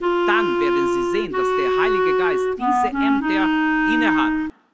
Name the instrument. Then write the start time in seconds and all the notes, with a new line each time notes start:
clarinet
0.01 F4
1.30 F#4
2.57 B3
2.90 C#4
3.20 D#4